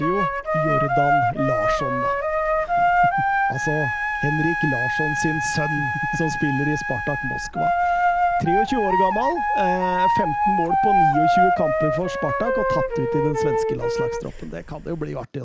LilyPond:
\new Staff \with { instrumentName = "flute" } { \time 4/4 \tempo 4 = 135 cis''4 dis''4 f''4 dis''4 | cis''4 dis''4 f''4 g''4 | gis''1~ | gis''1~ |
gis''4 f''2 g''8 gis''8 | ais''8 gis''16 ais''16 gis''4 ais''4 gis''4 | g''4 f''4 dis''4 cis''4 | c''4 ais'4 a'4 ais'4 | }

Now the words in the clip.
det jo Jordan Larsson, da. Altså Henrik Larsson sin sønn, som spiller i Spartak Moskva. 23 år gammel, eh, 15 mål på 29 kamper for Spartak og tatt ut i den svenske landslagstroppen. Det kan det jo bli artig